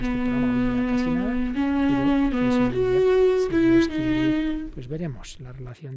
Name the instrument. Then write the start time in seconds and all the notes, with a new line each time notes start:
viola
0.00 B3
1.55 C#4
2.32 B3
2.72 F#4
3.51 E4
3.89 D#4